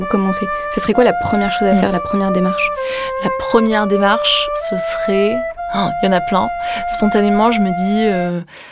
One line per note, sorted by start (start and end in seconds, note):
0.00 0.91 D5
0.92 1.84 F5
1.88 2.76 D5
2.76 3.68 C5
3.68 4.60 D5
4.60 5.53 E5
5.56 8.30 F5